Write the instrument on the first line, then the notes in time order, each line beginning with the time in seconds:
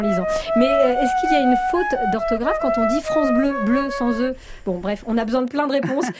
flute
0.00 E5
0.20 D#5
0.45 E5
0.88 F#5
1.73 G#5
1.94 F#5
2.18 E5
2.42 D#5
2.59 E5
3.03 D#5
3.47 C#5